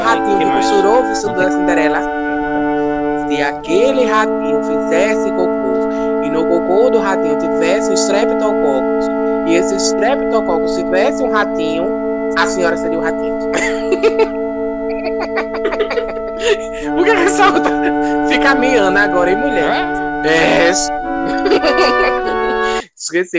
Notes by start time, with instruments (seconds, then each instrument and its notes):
0.00 bassoon C#4, clarinet E4, oboe A4, flute G5
1.21 bassoon D4, clarinet D4, flute F#5
2.40 bassoon D3
3.63 bassoon A3, clarinet C#4, flute E5
16.80 bassoon D3, clarinet D4, flute F#5
20.40 bassoon D4
21.00 bassoon C#4, clarinet E4
21.59 bassoon B3, clarinet F#4, oboe D5
22.23 bassoon A3, oboe C#5